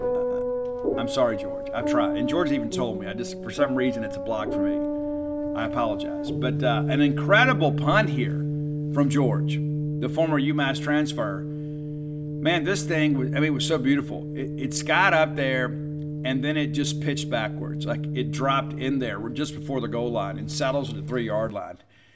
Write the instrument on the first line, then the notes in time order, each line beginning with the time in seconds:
tuba
0.00 B3
0.91 C#4
1.81 D4
2.70 F#3
3.56 C#4
4.48 D4
6.27 D3